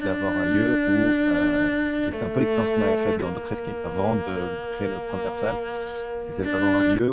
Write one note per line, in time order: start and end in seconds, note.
0.00 2.12 D4
2.12 3.19 A3
3.21 6.43 A#3
6.44 6.97 D4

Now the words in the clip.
d'avoir un lieu où, euh, et c'était un peu l'expérience qu'on avait faite dans notre escape avant de, créer notre première salle, c'était d'avoir un lieu